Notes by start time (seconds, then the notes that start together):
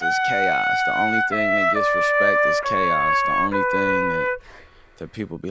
0.00 F#5
1.31 E5
1.74 D5
2.63 C#5
3.51 B4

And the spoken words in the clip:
is chaos. The only thing that gets respect is chaos. The only thing that that people be